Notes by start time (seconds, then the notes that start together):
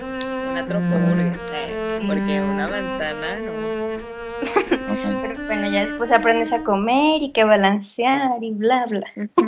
0.00 C4
0.67 F3
1.35 A#3
1.68 A3
2.01 G3
2.69 C4
3.03 A#3
3.36 A3
3.99 A#3
4.69 C4
5.35 D4
6.00 D#4